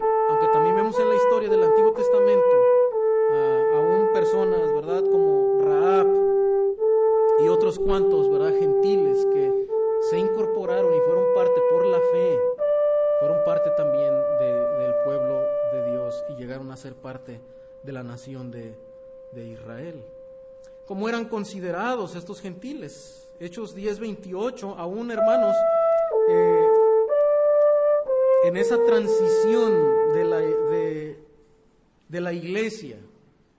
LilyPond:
\new Staff \with { instrumentName = "horn" } { \time 4/4 \tempo 4 = 62 a'4 b'8 a'8 b'4 a'4~ | a'4 g'2 a'4 | g'2 a'4 b'4~ | b'4 d''2.~ |
d''4 c''2.~ | c''1~ | c''2 e''4 a'4 | d''4 c''8 ais'8 a'2 | }